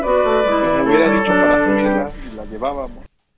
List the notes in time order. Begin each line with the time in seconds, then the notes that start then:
0.00 B3 F#4 B4 D5
0.23 A3
0.45 G#3 E4
0.63 E3
0.84 A3 A4 C#5
1.03 G3
1.25 F#3 D4 D5
1.46 D3
1.64 G3 B4
1.83 G4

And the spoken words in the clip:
Dice, pues me hubiera dicho para subirla y la llevábamos.